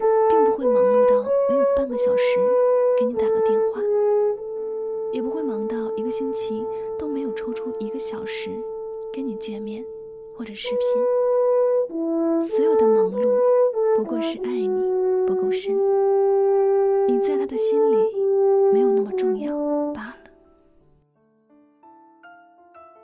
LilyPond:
\new Staff \with { instrumentName = "horn" } { \time 4/4 \tempo 4 = 96 a'4 b'4 cis''4 b'4~ | b'4 a'4 gis'4 a'4~ | a'1~ | a'1~ |
a'4 b'2 e'4 | a'4 b'4 a'8 e'8 fis'4~ | fis'4 g'2. | a'4 g'4. fis'8 d'4 | }